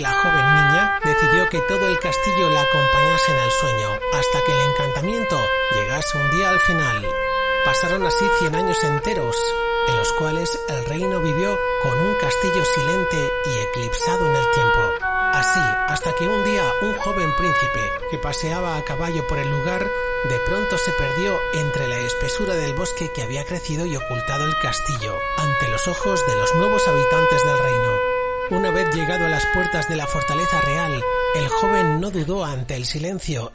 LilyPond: \new Staff \with { instrumentName = "oboe" } { \time 4/4 \tempo 4 = 60 g'4 a'8 b'8 c''2 | b'4 c''4 d''4 c''4 | ais'8 a'8 ais'2 b'4~ | b'2 ais'4 fis'4 |
b'4 cis''4 b'2~ | b'1 | dis''4 cis''4 b'2~ | b'8 a'8 gis'4 cis''4 b'8 a'8 | }